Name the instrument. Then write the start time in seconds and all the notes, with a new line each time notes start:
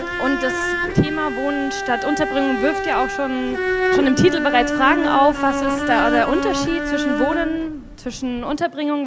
cello
0.00 F4
0.91 G4
3.55 F#4
4.03 D4
5.35 C#4
5.78 D4
6.22 C#4
6.66 D4